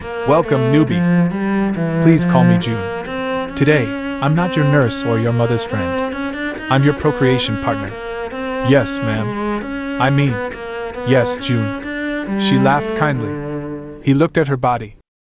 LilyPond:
\new Staff \with { instrumentName = "cello" } { \time 4/4 \tempo 4 = 137 ais4 a4 f4 g4 | e4 f4 ais4 c'4 | cis'2 c'4 cis'4 | ais4 c'4 cis'8 d'8 dis'8 cis'8 |
b4 cis'4 ais4 c'4 | cis'4 gis4 cis'4. b8 | ais4 b4 cis'4 d'4 | g4 a4 d2 | }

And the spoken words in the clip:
Welcome, newbie. Please call me June. Today, I'm not your nurse or your mother's friend. I'm your procreation partner. Yes, ma'am. I mean, yes, June. She laughed kindly. He looked at her body.